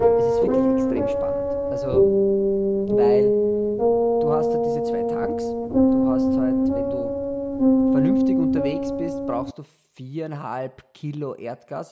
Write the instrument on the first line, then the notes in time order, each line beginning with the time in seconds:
tuba
0.00 A#3
0.47 C4
0.96 C#4
1.92 G3
2.87 G#3
3.78 A#3
5.73 C4
6.68 C#4
7.59 C4
8.55 C#4